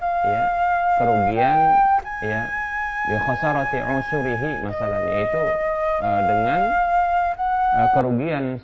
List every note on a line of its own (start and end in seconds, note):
0.00 1.33 F5
1.34 2.01 G5
2.04 4.68 G#5
4.68 6.01 D#5
6.01 7.34 F5
7.35 8.01 F#5